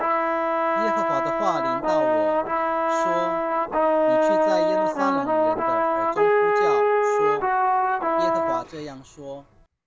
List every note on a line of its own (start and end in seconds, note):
0.00 1.83 E4
1.83 2.45 D#4
2.45 3.69 E4
3.73 4.95 D#4
4.95 5.25 C#4
5.25 5.56 D#4
5.57 6.16 E4
6.16 7.40 G#4
7.41 8.01 F#4
8.01 8.63 E4